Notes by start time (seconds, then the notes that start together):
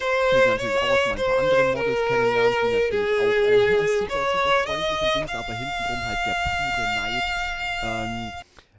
0.00 C5
0.57 C#5
1.17 C5
1.75 A#4
2.90 G#4
4.09 C#5
4.65 D#5
5.27 F5